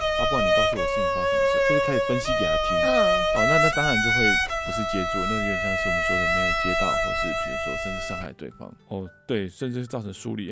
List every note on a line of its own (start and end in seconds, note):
0.00 0.75 D#5
0.75 2.24 C#5
2.24 3.36 D#5
3.36 3.73 E5
3.73 4.48 F#5
4.49 8.24 E5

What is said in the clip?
啊，不然你告诉我事情发生什么事，就是开始分析给他听。嗯，哦，那那当然就会。不是接住，那有点像是我们说的没有接到，或是比如说甚至伤害对方哦，对，甚至是造成疏离。